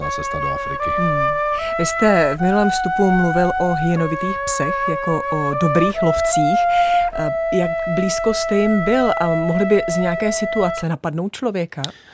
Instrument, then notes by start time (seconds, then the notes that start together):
flute
0.00 C#5
0.79 D5
1.58 E5
2.37 F#5
3.95 C#5
5.52 D5
5.94 E5
6.31 F5
7.11 E5